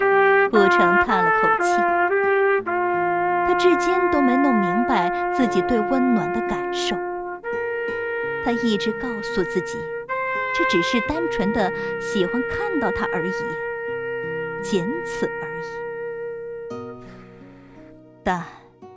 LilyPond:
\new Staff \with { instrumentName = "trumpet" } { \time 4/4 \tempo 4 = 113 g'4 f'4 a'4 f'4 | g'4 f'2.~ | f'1~ | f'2 ais'2~ |
ais'2. c''4~ | c''4 ais'2.~ | ais'1~ | ais'1 | }